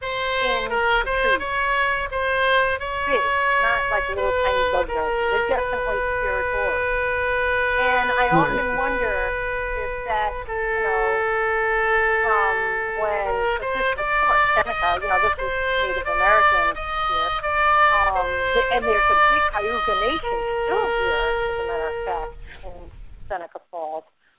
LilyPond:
\new Staff \with { instrumentName = "oboe" } { \time 4/4 \tempo 4 = 86 c''4 ais'8 c''8 cis''4 c''4 | cis''2 b'4 ais'4 | b'1~ | b'2. a'4~ |
a'2. ais'8 c''8 | d''4 dis''8 d''8 c''4 d''4 | dis''4 d''4 c''4 d''4 | dis''4 ais'2. | }